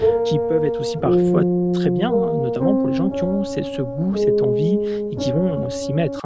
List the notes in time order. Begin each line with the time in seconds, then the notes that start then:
0.00 A#3
1.04 F3
2.08 A#3
2.59 C4
3.10 C#4
4.12 G#3
5.17 C#4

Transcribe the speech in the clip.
qui peuvent être aussi parfois très bien, hein, notamment pour les gens qui ont ce goût, cette envie et qui vont s'y mettre.